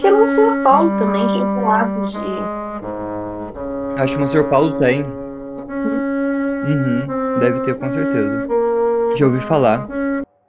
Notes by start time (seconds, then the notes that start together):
0.00 C#4
0.70 G3
2.12 G#3
2.80 G#2
3.54 C#3
5.67 C#4
7.07 C4
7.78 C#4
8.48 A#3
9.18 G#3
9.87 C#4